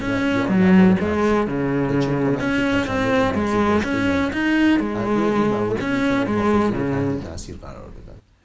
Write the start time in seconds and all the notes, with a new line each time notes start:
0.00 C#4
0.48 F#3
0.99 G#3
1.47 C#3
2.39 C#4
2.86 C4
3.34 G#3
3.83 C#4
4.32 D#4
4.79 G#3
5.80 C#4
6.26 G#3
6.72 C#3